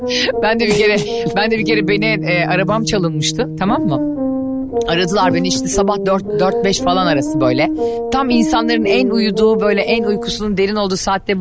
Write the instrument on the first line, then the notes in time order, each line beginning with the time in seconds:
tuba
0.00 B3
0.32 A#3
0.59 G#3
1.07 A#3
1.57 D#3
3.67 D#4
3.92 D4
4.15 C4
4.72 A#3
5.20 C4
5.72 G3
6.26 G#3
6.49 A#3
6.79 C4
7.01 D4
7.25 D#4
7.77 A#3
8.29 D#4
8.83 G3
9.34 A3
9.85 A#3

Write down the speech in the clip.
ben de bir kere ben de bir kere beni e, arabam çalınmıştı tamam mı? Aradılar beni işte sabah 4-5 falan arası böyle. Tam insanların en uyuduğu böyle en uykusunun derin olduğu saatte